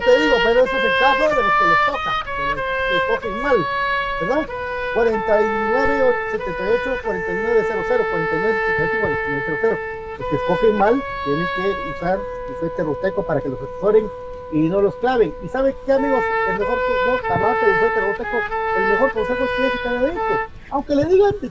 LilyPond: \new Staff \with { instrumentName = "oboe" } { \time 4/4 \tempo 4 = 94 ais'4 c''4 d''4 dis''8 cis''8 | c''4 cis''2 b'4 | a'2 b'4 a'4~ | a'1 |
b'4 cis''2 b'4~ | b'1~ | b'4 a'4 b'4 a'4~ | a'8 gis'8 a'4 b'4. a'8 | }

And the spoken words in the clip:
te digo, pero eso es el caso de los que les toca, de los que cogen mal, ¿verdad? 49 78 49 00 49 78 49 00 los que escogen mal tienen que usar bufete roteco para que los asesoren y no los claven. Y sabe qué amigos, el mejor, no, amate bufete roteco, el mejor consejo es que ese calladito aunque le digan de